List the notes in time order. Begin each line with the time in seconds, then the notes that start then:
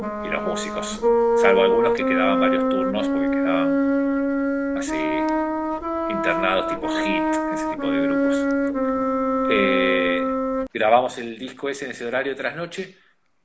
0.00 G#3
1.01 A#3
1.97 C4
2.93 C#4
4.86 D#4
5.81 E4
6.81 D#4
7.77 C#4
8.73 C4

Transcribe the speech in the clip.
y los músicos, salvo algunos que quedaban varios turnos porque quedaban así internados tipo hit, ese tipo de grupos. Eh, grabamos el disco ese en ese horario de trasnoche